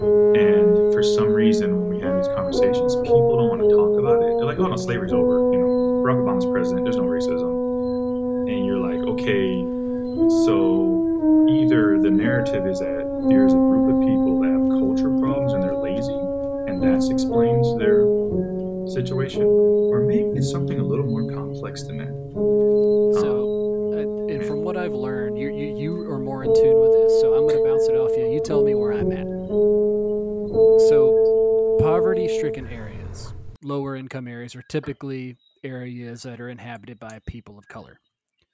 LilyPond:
\new Staff \with { instrumentName = "tuba" } { \time 4/4 \tempo 4 = 59 gis2 cis'8 b8 ais8 gis8 | ais8 fis8 b2.~ | b2 e'4 dis'4 | cis'4 c'2 cis'4~ |
cis'8 c'8 ais8 gis8 fis4 gis4 | cis2 gis2~ | gis2 a2 | gis8 fis8 gis4 a2 | }